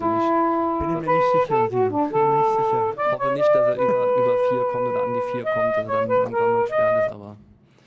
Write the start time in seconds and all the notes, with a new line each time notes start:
0.00 E4
1.05 B4
1.48 A4
1.69 F#4
1.90 D4
2.11 A4
2.96 D5
3.17 C#5
3.37 D5
3.75 B4
5.43 D#5
5.85 C#5
6.06 B4
6.30 A#4
6.69 D#5